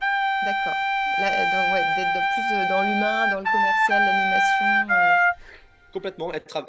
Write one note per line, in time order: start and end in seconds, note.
0.00 3.39 G5
3.44 3.90 A5
3.90 4.86 G5
4.88 5.36 F5